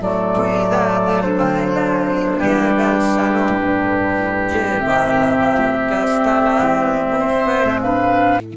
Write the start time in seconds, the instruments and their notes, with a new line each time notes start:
0.00 bassoon F#3, clarinet A3, oboe A4, flute D5
1.21 clarinet D4, flute C5
2.38 bassoon G3, oboe G4, flute B4
3.63 bassoon G2
4.78 clarinet C4, flute E5
4.84 bassoon C3
5.99 bassoon C4
7.19 oboe C5
7.81 clarinet D4, oboe B4, flute F5